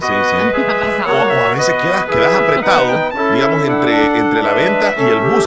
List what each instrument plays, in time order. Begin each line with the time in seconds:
0.00 bassoon B3, trombone F#4, clarinet B4, trumpet D#5
0.51 bassoon G#3, trombone G#4, trumpet E5
1.04 bassoon A#3, trombone F#4, clarinet C#5, trumpet F#5
1.29 trumpet E5
1.55 bassoon B3, clarinet B4, trumpet D#5
2.07 bassoon E3, trombone G#4, trumpet E5
2.60 bassoon B3, trombone D#4, trumpet F#5
2.88 trumpet G5
3.10 bassoon C#4, trombone E4, clarinet A4, trumpet A5
3.40 trumpet E5
3.64 bassoon D4, trumpet F#5
3.90 trombone D4
4.41 bassoon G#3, clarinet B4, trumpet E5
4.95 bassoon A3, trombone C#4, clarinet A4
5.22 clarinet G4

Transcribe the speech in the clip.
sí, sí. A mí me ha pasado. O, o a veces quedas, quedas apretado, digamos, entre, entre la venta y el bus